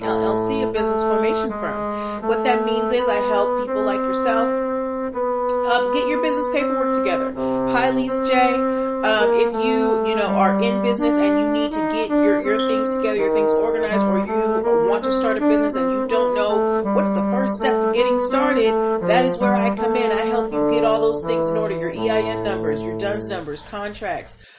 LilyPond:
\new Staff \with { instrumentName = "bassoon" } { \time 4/4 \tempo 4 = 82 a,4 a4 gis4 a4 | b4 c'2 b4~ | b4 c'4 c4 c'4~ | c'8 ais8 a4 g4 d'4 |
dis'8 d'8 c'4 dis4 g8 a8 | ais8 c'8 d'8 c'8 b8 a8 g4 | a8 b8 c'8 a8 f8 g8 a4 | d4 e4 a,2 | }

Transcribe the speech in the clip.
LLC, a business formation firm. What that means is I help people like yourself uh, get your business paperwork together. Hi, Lise J. Um, if you you know are in business and you need to get your your things together, your things organized, or you want to start a business and you don't know what's the first step to getting started, that is where I come in. I help you get all those things in order: your EIN numbers, your DUNS numbers, contracts,